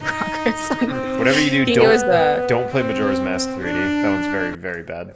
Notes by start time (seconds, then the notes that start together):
0.00 D#4
0.89 C4
1.81 B3
2.71 C4
3.63 D4